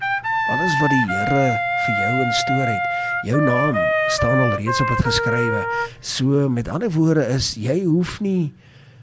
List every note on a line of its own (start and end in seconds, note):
0.00 0.22 G5
0.23 1.07 A5
1.07 3.28 F5
3.32 3.73 D5
3.73 4.17 D#5
4.17 4.61 D5
4.66 5.04 C5
5.04 5.92 A#4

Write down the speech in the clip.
Alles wat die Here vir jou instoor het, jou naam staan al reeds op dit geskrywe. So met ander woorde is jy hoef nie